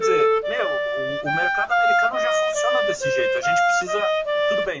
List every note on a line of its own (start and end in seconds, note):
0.00 0.42 A4
0.42 1.25 D5
1.25 1.67 G5
1.69 2.11 F5
2.12 2.54 D#5
2.54 2.97 D5
3.00 3.42 C5
3.42 3.84 F5
3.86 4.25 D#5
4.25 4.67 D5